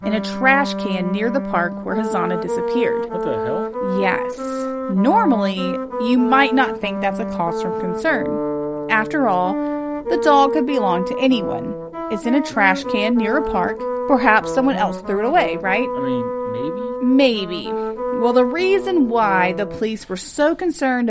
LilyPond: \new Staff \with { instrumentName = "bassoon" } { \time 4/4 \tempo 4 = 97 g2. a4 | ais4 a4 b4 c'4 | g4 c'8 b8 a4 g4 | a4 d2~ d16 d'8.~ |
d'16 ais4 b4 e4 e'8 dis'16~ | dis'16 cis'8 b8 a4 b4 e8 fis16~ | fis16 gis8 e8 b2~ b8. | gis8 a8 b4 b,4 e4 | }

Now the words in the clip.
in a trash can near the park where Hazana disappeared. What the hell? Yes. Normally, you might not think that's a cause for concern. After all, the doll could belong to anyone. It's in a trash can near a park. Perhaps someone else threw it away, right? I mean, maybe. Maybe. Well, the reason why the police were so concerned